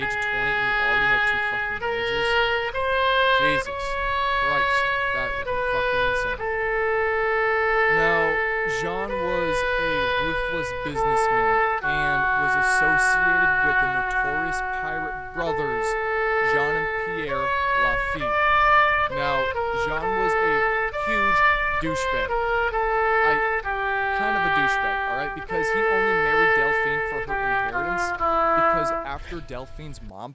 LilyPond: \new Staff \with { instrumentName = "oboe" } { \time 4/4 \tempo 4 = 66 gis'2 ais'4 c''4 | cis''2 b'4 a'4~ | a'2 b'2 | a'4 fis'2.~ |
fis'4 a'2 cis''4 | d''4 c''8 ais'8 a'4 d''4 | c''8 ais'8 a'4 g'2 | a'2 g'8 f'8 e'4 | }